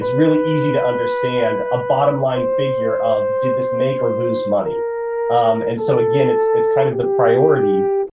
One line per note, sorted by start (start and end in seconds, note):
0.00 2.30 B4
2.33 4.62 C5
4.62 5.77 A#4
5.77 6.92 A4
6.92 8.07 G4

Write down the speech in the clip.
It's really easy to understand a bottom line figure of did this make or lose money? Um, and so again, it's it's kind of the priority.